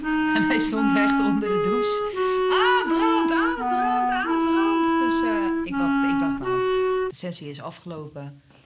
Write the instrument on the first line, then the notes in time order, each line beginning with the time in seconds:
clarinet
0.00 D#4
0.71 C#4
1.42 G#4
2.12 F#4
2.83 E4
3.56 B3
4.24 E4
5.68 C#4
6.41 F#4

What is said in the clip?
En hij stond echt onder de douche. Ah, brand, ah, brand, ah, brand. Dus eh, ik, dacht, ik dacht, nou, de sessie is afgelopen.